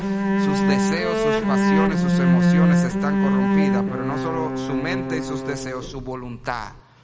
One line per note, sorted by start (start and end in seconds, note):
0.00 0.97 G3
0.97 1.42 A3
1.42 1.90 G3
1.92 2.89 F3
2.90 3.87 G3
3.87 5.80 C3